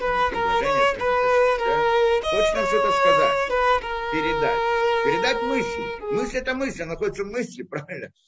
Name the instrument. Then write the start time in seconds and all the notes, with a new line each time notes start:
violin
0.00 B4
0.33 A#4
0.63 C#5
0.99 B4
1.58 A#4
2.23 D#5
2.54 C#5
3.49 B4
3.81 A#4
5.99 G#4